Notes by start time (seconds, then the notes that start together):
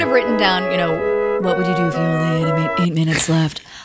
0.00 E4 G#4 B4 E5
0.25 D#4
0.44 C#4 C#5
0.97 G#3 B4
1.41 A#3 F#4 C#5 F#5
1.91 B3 D#5
2.17 B4
2.40 C#4 E4 E5
2.66 A#4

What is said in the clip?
have written down. You know, what would you do if you only had eight, eight minutes left?